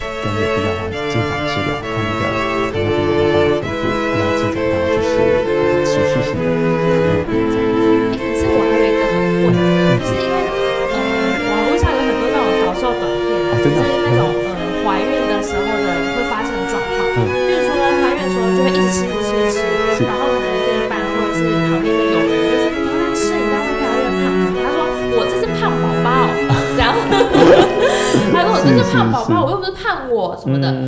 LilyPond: <<
  \new Staff \with { instrumentName = "violin" } { \time 4/4 \tempo 4 = 66 e''4 f''4 e''4 d''4 | e''4 c''8 b'8 c''4 b'4 | a'4 c''4. d''8 dis''4 | f''4 dis''4 d''2 |
dis''4 f''4 fis''4 gis''4 | ais''4 dis''8 e''8 dis''4 e''4 | cis''8 dis''8 e''2 dis''4 | e''2 dis''4 cis''4 | }
  \new Staff \with { instrumentName = "violin" } { \time 4/4 cis''4 d''4 cis''4 a'4 | b'4 a'2 gis'4 | e'4 a'4. b'8 c''4~ | c''8 ais'4 a'8 ais'2 |
gis'2 ais'4 b'4 | cis''4 b'2. | a'4 gis'4 fis'2 | gis'4. ais'8 b'4. ais'8 | }
  \new Staff \with { instrumentName = "viola" } { \time 4/4 a'2~ a'8 g'8 f'4 | e'2 f'8 d'8 b8 c'16 d'16 | c'4 e'4 f'4 g'4 | c'8 d'8 dis'4 f'2 |
dis'4 cis'4. fis'4 f'8 | fis'4 gis'4 fis'4 e'4~ | e'2 cis'4 b4~ | b4 cis'4 fis8 gis8 ais4 | }
  \new Staff \with { instrumentName = "cello" } { \time 4/4 a4 d4 a,4 d4 | gis4 a4 d4 e4 | a,4 a4 f4 c'8 ais8 | a8 ais8 c'4 ais2 |
c'4 cis'4 ais4 b8 cis'8 | fis4 gis8 a8 b8 a8 gis8 e8 | a8 b8 cis'8 gis8 a8 fis8 b8 b,8 | e4 cis4 b,4 fis4 | }
>>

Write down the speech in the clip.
跟有必要的话尽早治疗，看那个糖尿病有没有办法恢复，不要进展到就是啊持续性的糖尿病这样子。哎，可是我还有一个问题，就是因为。呃，网络上有很多那种搞笑短片啊，就是那种 呃怀孕的时候的会发生的状况。嗯，譬如说怀孕的时候就会一直吃，一直吃，一直吃，然后可能另一半或者是旁边的友人就说你不要再吃，你这样会越来越胖什么的。他说我这是胖宝宝， 这样。他说我这是胖宝宝，我又不是胖我什么的。